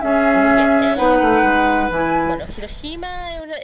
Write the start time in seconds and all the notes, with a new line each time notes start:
0.00 C#4 G#4 E5
0.95 B3 D#4 B4 F#5
1.21 A3
1.42 G#3
1.89 E3 E4 G#5